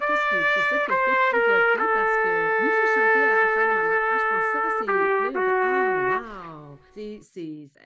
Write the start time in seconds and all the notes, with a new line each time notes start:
0.00 D5
0.89 C5
1.33 A#4
1.78 A4
4.87 G4
5.34 F#4